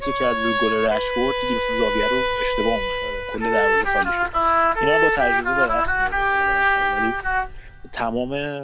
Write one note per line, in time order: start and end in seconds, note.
0.00 0.90 C#5
0.90 3.38 B4
3.40 3.84 A4
3.84 4.04 G4
4.04 4.27 F4
4.33 4.75 E4
4.75 5.19 A4
5.19 5.41 G4
5.44 5.67 F4
5.68 5.86 E4
5.86 6.09 F#4
6.11 7.23 G4
7.23 7.45 F#4